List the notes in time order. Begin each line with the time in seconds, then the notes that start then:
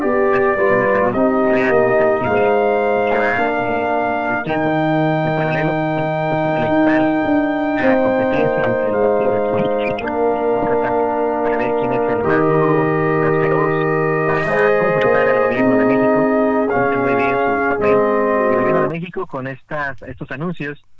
0.00 B3 G4 D5
0.56 G3 F4 B4
1.12 C4 D#4 G4 D#5
1.68 A#3
2.23 G#3 F5
2.29 C5
3.36 A#3 D4 A#4
4.45 D#3 D#4 G5
6.67 D#4
7.24 D4
7.79 C4 C5
8.35 A#3
8.90 G#3 F5
9.99 A#3 D4 A#4
12.23 D#3 G4 D#5
14.45 G#3 G#4 C5
15.02 A#3
15.55 C4 D#4 G#4
16.65 C#4 F5
17.78 G#3 C4 D#5
18.36 F#4